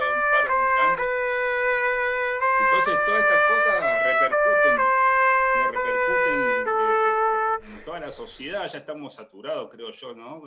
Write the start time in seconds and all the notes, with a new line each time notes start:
0.00 D5
0.48 C5
0.97 B4
2.40 C5
2.85 D5
3.81 E5
4.30 D5
4.77 C5
5.74 B4
6.66 A4